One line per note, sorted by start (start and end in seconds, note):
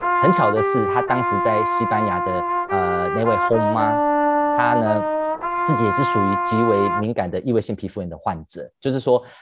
0.01 0.56 F4
0.56 1.08 G4
1.08 2.68 F4
2.68 3.22 G4
3.25 3.52 F4
3.53 3.77 D#4
3.77 4.85 D4
4.85 5.39 D#4
5.42 7.04 F4